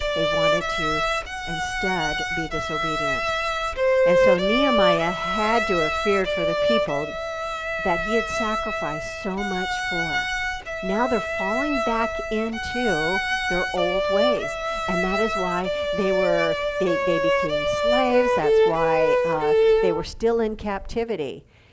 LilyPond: \new Staff \with { instrumentName = "violin" } { \time 4/4 \tempo 4 = 96 d''4 e''4 fis''2 | e''2 c''4 d''4 | e''2 d''4 e''4~ | e''2. fis''4~ |
fis''4 e''2. | fis''2 d''4 e''4~ | e''4 d''2 cis''4 | d''4 b'8 a'8 b'4 a'4 | }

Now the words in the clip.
They wanted to instead be disobedient. And so Nehemiah had to have feared for the people that he had sacrificed so much for. Now they're falling back into their old ways. And that is why they were they, they became slaves. That's why uh, they were still in captivity.